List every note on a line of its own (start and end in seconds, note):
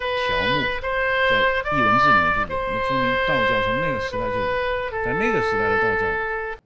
0.00 0.81 B4
0.82 1.64 C5
1.64 2.46 D5
2.49 4.11 C5
4.11 4.91 B4
4.91 6.55 A4